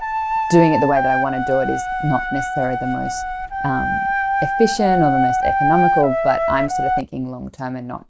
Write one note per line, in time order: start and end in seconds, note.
0.00 0.95 A5
0.95 1.25 G5
1.25 3.48 F#5
3.49 4.77 G5
4.77 5.41 F#5
5.41 6.03 G5
6.03 6.66 E5
6.68 7.00 F#5